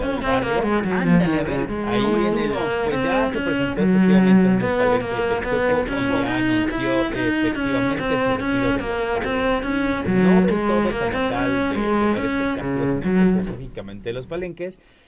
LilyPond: \new Staff \with { instrumentName = "cello" } { \time 4/4 \tempo 4 = 143 cis'8 c'8 ais8 gis8 fis8 f8 dis8 cis8 | gis2 ais4 c'4 | cis'4 fis2 b4 | ais4 b4 cis'4 dis'4 |
e'4 dis'4 cis'4 c'4 | cis'4 ais4 c'4 cis'4 | fis4 gis4 ais8 c'8 cis'4 | gis4 cis'4 cis4 fis4 | }